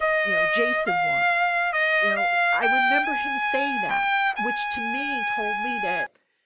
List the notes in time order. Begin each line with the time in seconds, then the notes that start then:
0.00 D#5
0.86 F5
1.73 D#5
2.16 F5
2.62 G5
3.04 G#5
3.90 G5
4.36 G#5